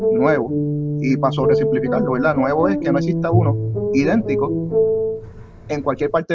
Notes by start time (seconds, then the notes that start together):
0.00 A3
0.46 D3
1.41 A3
1.85 B3
2.34 C#4
2.59 D4
2.80 E3
3.31 A2
3.74 G#3
4.02 F#3
4.24 G#3
4.45 E3
4.71 A3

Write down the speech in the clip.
nuevo. Y para sobresimplificarlo, ¿verdad? Nuevo es que no exista uno idéntico en cualquier parte